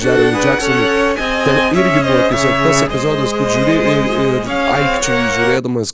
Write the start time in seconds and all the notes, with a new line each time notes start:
0.00 D4 F#4 A4 F#5
0.32 G#4 B4
0.59 C#4 A4 C#5
1.15 C4 G#4 D#5 G#5
1.74 C#4 C#5 E5
2.02 C5 D#5
2.30 C#3 C#5 E5
2.89 G#3 C5 D#5
4.45 C#4 C#5 F5
4.76 C4
5.01 A#3 A#4 F#5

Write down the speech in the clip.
Žerenui Jacksonui. Ten irgi buvo tiesiog tas epizodas, kur žiūri ir, ir aikčiui žiūrėdamas,